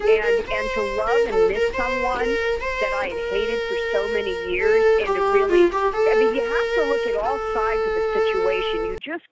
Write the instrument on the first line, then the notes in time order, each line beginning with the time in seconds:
viola
0.00 A4
0.22 A#4
0.47 C5
1.07 A#4
1.31 A4
1.55 A#4
1.73 C5
2.19 A#4
2.61 C5
3.11 A#4
4.59 A4
5.06 G4
5.49 F4
5.72 G4
5.93 A4
6.34 A#4
7.24 A4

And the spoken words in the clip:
And and to love and miss someone that I had hated for so many years, and to really, I mean, you have to look at all sides of a situation. You just